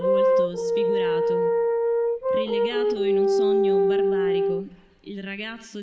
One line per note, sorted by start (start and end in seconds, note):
0.00 0.49 C5
0.53 2.22 A#4
2.22 2.46 C5
2.48 2.71 A#4
2.71 2.95 G#4
2.95 4.66 G4